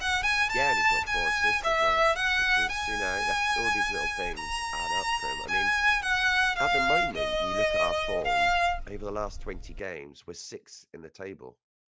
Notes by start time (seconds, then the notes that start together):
0.00 F#5
0.23 G#5
0.49 A5
1.06 G#5
1.63 E5
2.15 F#5
2.69 G#5
4.36 A#5
5.48 G#5
6.02 F#5
6.55 F5
7.14 D#5
8.24 F5